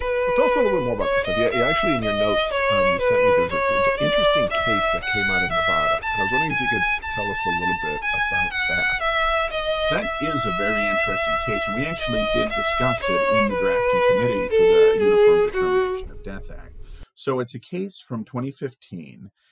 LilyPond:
\new Staff \with { instrumentName = "violin" } { \time 4/4 \tempo 4 = 120 b'2 cis''8 dis''8 e''4 | dis''4 cis''4 b'4 cis''4 | d''4 e''4 fis''4 e''4 | a''4 gis''4 a''2 |
gis''4 fis''4 e''4 dis''4 | e''1 | dis''4 e''4 cis''4 b'4~ | b'4 a'4 gis'4 fis'4 | }